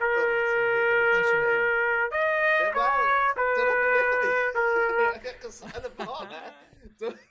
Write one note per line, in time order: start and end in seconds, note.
0.00 2.11 A#4
2.11 2.72 D#5
2.73 3.34 C#5
3.36 4.54 B4
4.54 5.16 A#4